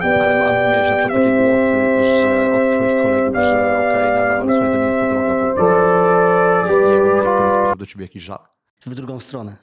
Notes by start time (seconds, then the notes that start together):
0.00 B3 G4 D5 G5
1.08 C4 C5 E5
3.33 B3 D5 F5
4.41 C4 C5 E5
5.56 F3 A4 D5
6.66 G3 G4 B4
7.24 F4